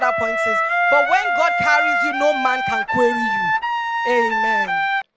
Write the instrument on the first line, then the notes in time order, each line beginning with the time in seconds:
trumpet
0.00 E5
0.69 F5
1.06 F#5
1.24 F5
2.12 G5
2.88 A5
3.61 A#5
4.30 A5
4.67 G5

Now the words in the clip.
that point is. But when God carries you, no man can query you. Amen.